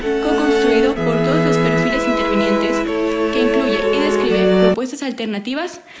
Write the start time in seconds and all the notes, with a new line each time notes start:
0.00 A3 C#4 A4 F#5
0.95 E3 B3 G#4 E5
1.89 G#3 E4 B4
2.86 A3 A4 C#5
3.79 G#3 F#4
4.29 F#3 D5